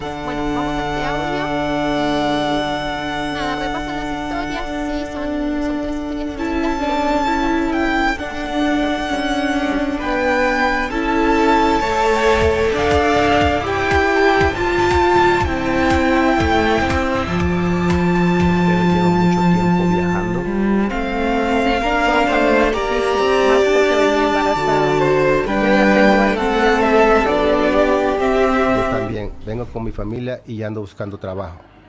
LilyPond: <<
  \new Staff \with { instrumentName = "violin" } { \time 4/4 \tempo 4 = 66 fis''1~ | fis''2. a''4~ | a''8 g''8 fis''2 g''4 | a''2 f''4 g''4 |
a''4 g''2 a''4~ | a''2. f''4~ | f''4 ais''4 a''2 | g''4 fis''8 e''8 d''4 e''4 | }
  \new Staff \with { instrumentName = "violin" } { \time 4/4 a'1~ | a'1~ | a'2. b'4 | a'4 cis''4 d''4 c''4~ |
c''1~ | c''1 | ais'8 c''8 d''2~ d''8 c''8 | b'4 a'4. g'4. | }
  \new Staff \with { instrumentName = "viola" } { \time 4/4 d'1~ | d'2. e'8 d'8 | e'4 d'2. | e'4 a'2 g'4 |
f'4 e'2 f'4~ | f'2. c'4 | d'4 g'2 fis'4 | d'4 c'4 d'4 c'4 | }
  \new Staff \with { instrumentName = "cello" } { \time 4/4 d1~ | d4 d'2 cis'4~ | cis'4 d'4 cis'4 b4 | cis'4 a4 d'4 e'4 |
f'4 c'4 a8 c'8 f4~ | f2~ f8 g8 a4 | ais8 a8 ais8 c'8 d'4 d4 | g4 a4 b4 c'4 | }
>>